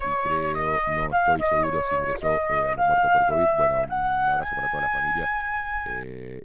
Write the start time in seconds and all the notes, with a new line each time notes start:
0.00 C#5
0.54 D#5
1.11 F5
1.39 D#5
1.63 C#5
2.21 D#5
2.76 F5
3.30 E5
3.89 F#5
4.41 G#5